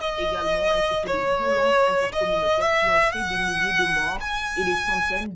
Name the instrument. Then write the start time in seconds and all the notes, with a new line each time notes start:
violin
0.00 D#5
1.07 C#5
2.12 D#5
2.61 E5
3.11 F#5
4.20 G#5